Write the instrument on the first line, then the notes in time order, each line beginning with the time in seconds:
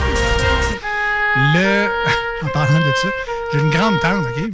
oboe
0.00 A#4
0.82 G#4
1.63 A#4
2.45 C5
3.27 A#4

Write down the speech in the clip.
Le. En parlant de ça, j'ai une grande tante, OK?